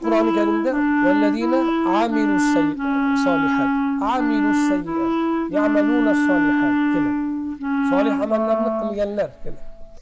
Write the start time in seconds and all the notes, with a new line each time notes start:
0.00 E4
0.69 D4
1.37 E4
2.07 D4
2.75 C#4
4.14 D4
4.83 E4
5.50 D4
7.58 C#4
8.26 A3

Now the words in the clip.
qur'oni karimda valladina amilu solihat amilu sayyiat yamaluna solihat keladi. Solih amallarni qilganlar keladi.